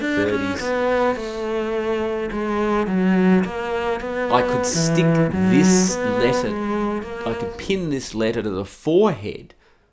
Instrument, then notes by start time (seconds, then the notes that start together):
cello
0.00 D4
0.29 C#4
0.59 B3
1.16 A3
2.31 G#3
2.87 F#3
3.44 A#3
4.00 B3
4.74 E3
5.32 F#3
5.87 B3
6.45 G#3
7.02 A#3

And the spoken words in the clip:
thirties I could stick this letter, I could pin this letter to the forehead